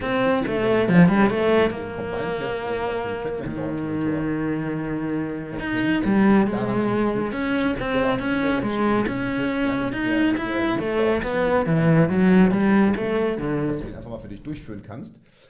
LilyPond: \new Staff \with { instrumentName = "cello" } { \time 4/4 \tempo 4 = 139 c'4 a4 f8 g8 a4 | ais1 | dis1~ | dis4 dis'4 g4 gis4~ |
gis4 cis'4 c'4 cis'4 | gis4 cis'2 dis'4 | e'4 a4 b4 e4 | fis4 g4 a4 d4 | }